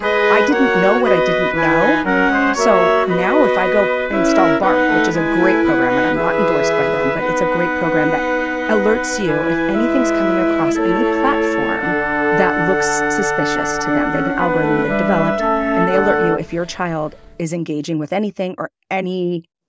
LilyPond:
<<
  \new Staff \with { instrumentName = "clarinet" } { \time 4/4 \tempo 4 = 117 dis''4 fis''4 dis''4 gis''4 | fis''4 e''4 dis''2 | e''4 fis''4 gis''4 fis''4 | e''2 fis''2~ |
fis''2 gis''4 e''4~ | e''4 cis''2 fis''4~ | fis''1~ | fis''4 e''2 fis''4 | }
  \new Staff \with { instrumentName = "trumpet" } { \time 4/4 b'4 cis''4 b'2 | ais'8 c''8 cis''4 b'2~ | b'8 ais'8 b'2.~ | b'1~ |
b'1~ | b'4 a'2.~ | a'1 | b'2 a'2 | }
  \new Staff \with { instrumentName = "viola" } { \time 4/4 gis'4 fis'2 e'8 dis'8 | cis'4 fis'2. | e'4 dis'4 e'4. dis'8 | gis'2 dis'2~ |
dis'2 e'2~ | e'2. d'4~ | d'1~ | d'2 cis'4 a4 | }
  \new Staff \with { instrumentName = "bassoon" } { \time 4/4 gis4 ais4 b4 e4 | fis8 gis8 ais4 b2 | cis'4 b8 a8 gis8 a8 b4 | e2 b2~ |
b2 e4 gis4~ | gis4 a2 d4~ | d2. d'8 cis'8 | b8 a8 g4 a4 d4 | }
>>